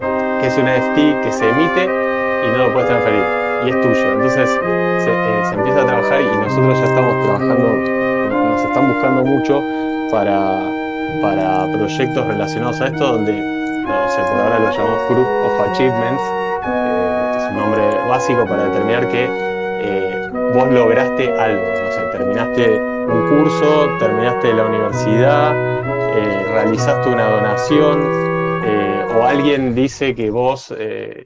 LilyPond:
<<
  \new Staff \with { instrumentName = "trumpet" } { \time 4/4 \tempo 4 = 65 c''4. d''8 dis''4 f''4 | dis''8 d''8 dis''4 d''4 c''4 | dis''4 f''4 g''2~ | g''2 fis''4 gis''4 |
ais''2 gis''2 | fis''2 dis''4 e''4 | dis''4 cis''2 b'4 | e''4 dis''4 cis''2 | }
  \new Staff \with { instrumentName = "horn" } { \time 4/4 g'2 c''4 d''4 | c''2 b'4 g'4 | c''4. ais'2~ ais'8~ | ais'2. cis''4~ |
cis''8 b'8 cis''8 ais'8 dis''4 cis''8 b'8 | ais'2 b'4 cis''4 | b'2 ais'4 fis'4 | gis'8 ais'8 b'2 ais'4 | }
  \new Staff \with { instrumentName = "trombone" } { \time 4/4 dis'4. f'8 g'4 gis'4 | g'4 gis'8 f'8 d'8 dis'16 d'16 dis'4 | g'4 f'4 dis'2~ | dis'2. f'4 |
fis'2. f'4 | cis'4 fis'2.~ | fis'4 gis'4 fis'8 e'8 dis'4 | e'4 fis'4 g'4 fis'8 e'8 | }
  \new Staff \with { instrumentName = "tuba" } { \time 4/4 c'2. b4 | c'4 f4 g4 c4 | c'4 d'4 dis'2 | dis2 dis'4 cis'8 b8 |
ais8 gis8 fis4 b4 cis'4 | fis2 b4 ais4 | b4 e4 fis4 b,4 | cis'4 b,4 e4 fis4 | }
>>